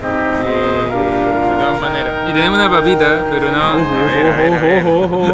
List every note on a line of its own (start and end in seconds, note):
0.00 0.90 C4
0.00 0.44 D#4
0.00 0.45 G4
0.00 0.90 D#5
0.44 0.89 G#4
0.44 0.89 C5
0.89 1.79 D4
0.89 1.35 G4
0.89 3.57 A#4
0.89 1.79 F5
1.35 1.79 F4
1.79 2.68 D#4
1.79 4.47 D#4
1.79 3.57 G5
2.68 3.57 D#3
3.57 4.47 G#3
3.57 4.46 C5
3.57 4.46 G#5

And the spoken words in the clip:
Eh, de todas maneras. Y tenemos una papita, pero no. ojo, ojo, ojo, ojo,